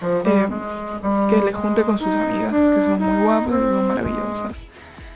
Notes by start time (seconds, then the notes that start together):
0.01 F3
0.23 G3
0.49 G#3
1.02 G3
1.52 G#3
2.00 D#4
2.50 D4
2.99 D#4
3.50 C4
4.02 G#3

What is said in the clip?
eh, que le junte con sus amigas, que son muy guapas y son maravillosas.